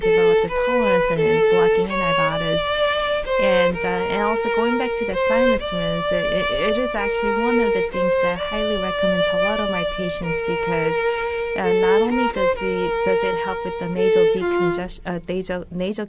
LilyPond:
\new Staff \with { instrumentName = "violin" } { \time 4/4 \tempo 4 = 129 a'4 b'4. a'4. | cis''4 d''2 c''4 | ais'2. c''4 | d''2. ais'4~ |
ais'4 c''4 d''2~ | d''2 ais'2~ | ais'4 a'4 ais'8 c''8 ais'4~ | ais'2 a'4 f'4 | }